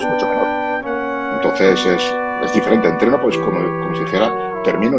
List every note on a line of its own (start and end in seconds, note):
0.00 0.83 B3
0.00 0.80 D4
0.00 0.82 B4
0.00 0.82 G5
0.80 1.65 A#3
0.80 1.63 C#4
0.80 1.63 C#5
0.80 1.63 F#5
1.63 3.28 B3
1.63 3.29 F#4
1.63 4.10 B4
1.63 3.27 D5
3.28 4.10 E3
3.28 4.12 G4
3.28 4.91 C#5
4.12 4.91 F#3
4.12 4.53 F#4
4.12 4.91 A#4
4.53 4.91 E4